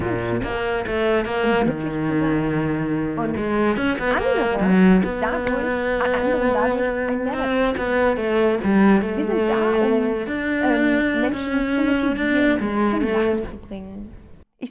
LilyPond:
\new Staff \with { instrumentName = "cello" } { \time 4/4 \tempo 4 = 143 ais,4 ais4 a4 ais4 | dis1 | gis4 cis'8 b8 ais4 fis4 | b1~ |
b4. c'4 b4 a8~ | a8 g4 a2~ a8~ | a8 d'2~ d'8 cis'4~ | cis'4 d'4 gis4 a4 | }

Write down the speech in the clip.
sind hier, um glücklich zu sein und andere dadurch, anderen dadurch einen Mehrwert zu schaffen. Wir sind da, um ähm, Menschen zu motivieren, zum Lachen zu bringen, ich